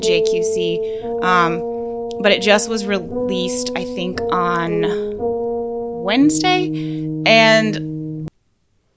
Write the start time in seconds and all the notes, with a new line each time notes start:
0.00 A3
1.01 A#3
3.10 B3
4.15 A#3
4.66 G#3
5.18 A#3
6.19 D#3